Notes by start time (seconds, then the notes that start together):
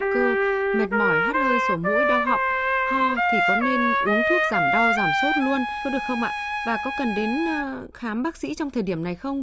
0.00 G4
0.91 A#4
1.32 C5
1.83 D5
2.26 C5
3.16 F5
3.60 C#5
4.06 D#5
4.53 F5
4.96 G5
5.40 G#5